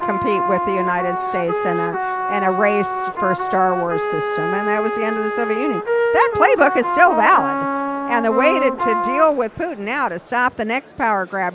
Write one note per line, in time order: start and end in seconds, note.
0.00 0.97 F4
0.97 1.46 F#4
1.47 1.93 G#4
1.93 3.15 F#4
3.16 3.38 F4
3.38 3.87 F#4
3.90 5.85 G#4
5.85 6.32 A#4
6.32 6.56 G#4
6.57 6.81 F#4
6.82 7.07 F4
7.07 7.32 D#4
7.33 8.28 C#4
8.28 8.77 C4
8.79 9.27 F4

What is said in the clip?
compete with the United States in a, in a race for Star Wars system. And that was the end of the Soviet Union. That playbook is still valid. And the way to, to deal with Putin now to stop the next power grab